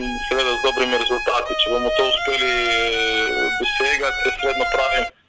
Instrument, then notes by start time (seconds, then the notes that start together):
violin
0.00 G#5
1.45 D#5
2.16 F5
2.92 F#5
3.63 G#5
4.00 F#5
4.38 F5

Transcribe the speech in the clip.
seveda z dobrimi rezultati. Če bomo to uspeli eh, dosegati, jaz vedno pravim,